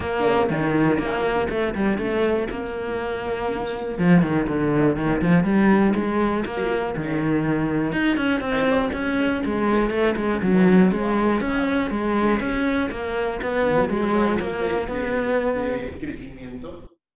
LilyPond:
\new Staff \with { instrumentName = "cello" } { \time 4/4 \tempo 4 = 121 ais4 dis4 ais4 a8 g8 | a4 ais2. | f8 dis8 d4 dis8 f8 g4 | gis4 ais4 dis2 |
dis'8 cis'8 c'4 cis'4 gis4 | a8 gis8 fis4 gis4 cis'4 | gis4 cis'4 ais4 b4 | gis4 ais4 b2 | }